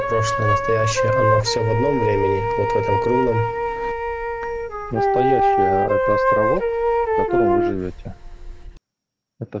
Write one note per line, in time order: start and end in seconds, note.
0.00 0.94 C#5
0.95 1.41 C5
1.44 4.69 A#4
4.69 4.92 G#4
4.94 5.88 G4
5.88 6.58 C5
6.59 7.05 A#4
7.05 7.28 A4
7.28 7.75 F4